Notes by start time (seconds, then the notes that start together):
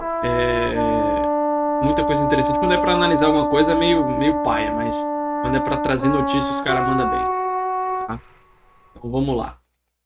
0.00 E4
0.71 D4
5.99 C#4
6.67 F#4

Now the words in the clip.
é, muita coisa interessante. Quando é para analisar alguma coisa, é meio, meio paia, mas quando é para trazer notícias, os caras mandam bem. Tá? Então vamos lá.